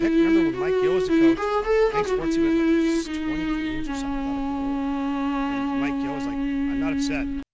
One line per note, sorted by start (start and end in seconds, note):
0.00 0.53 E4
0.53 1.08 F#4
1.09 1.36 E4
1.37 1.64 G#4
1.64 1.92 A4
1.92 2.05 G#4
2.06 2.19 F#4
2.22 3.04 E4
3.05 3.86 D#4
3.86 7.43 C#4